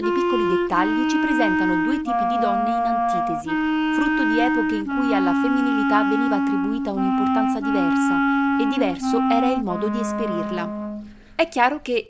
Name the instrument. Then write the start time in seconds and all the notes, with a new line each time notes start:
clarinet
0.00 F4
0.71 D#4
2.04 A#3
3.45 D#4
4.85 C#4
6.92 C4
7.59 C#4
8.97 C4
9.63 G#3